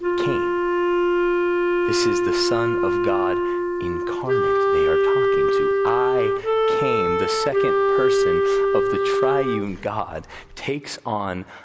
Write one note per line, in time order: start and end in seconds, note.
0.00 4.26 F4
4.26 6.40 G4
6.43 7.50 A4
7.51 9.65 G4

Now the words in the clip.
came. This is the Son of God incarnate they are talking to. I came, the second person of the triune God, takes on